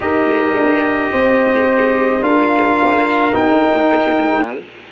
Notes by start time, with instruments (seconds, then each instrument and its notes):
0.00 tuba D#4, trombone G4, horn A#4, trumpet D#5
0.54 tuba D4
1.11 tuba C4, horn C5
2.21 tuba D4, trombone F4, horn A#4, trumpet F5
3.32 trombone D#4, tuba D#4, trumpet G5